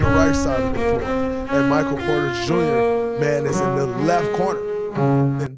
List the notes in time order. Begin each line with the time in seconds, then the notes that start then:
0.02 C#4
0.49 C4
0.76 A#3
1.01 C4
1.47 C#4
1.99 F4
2.47 A#3
3.52 F#3
3.99 G#3
4.96 C#3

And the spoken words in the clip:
the right side of the floor and Michael Porter Jr. man is in the left corner, then